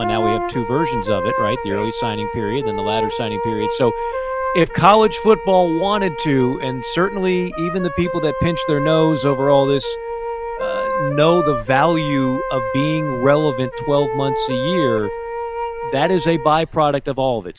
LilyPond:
\new Staff \with { instrumentName = "flute" } { \time 4/4 \tempo 4 = 116 f'4 ais'4 c''4 ais'4~ | ais'4 a'4 ais'2 | c''4 ais'2.~ | ais'2~ ais'8 dis''8 cis''8 c''8~ |
c''2. ais'4~ | ais'8 c''4 d''4 c''4.~ | c''2~ c''8 ais'8 a'4 | c''4 ais'2. | }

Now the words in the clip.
And now we have two versions of it, right? The early signing period, then the latter signing period. So if college football wanted to, and certainly even the people that pinch their nose over all this uh, know the value of being relevant 12 months a year, that is a byproduct of all of it.